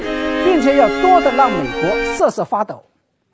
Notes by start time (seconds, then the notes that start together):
0.00 C4 D#4 G#4 D#5
0.55 C#4 F5
1.25 C4
1.63 A#3 A#4 G5